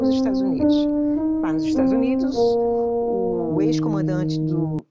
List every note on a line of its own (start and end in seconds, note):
0.00 0.58 C4
0.59 1.16 D4
1.16 1.73 D#4
1.75 2.32 C4
2.34 3.48 A#3
3.48 4.78 D#3